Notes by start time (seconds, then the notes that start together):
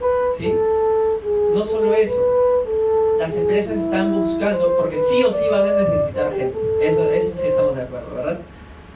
0.00 B4
0.42 A4
1.22 G#4
1.65 A4
2.06 B4
2.65 A4
3.28 G#4
3.65 E4
4.50 C5
4.90 B4
5.30 D5
6.14 C5
6.31 G4
6.52 A4
7.35 C5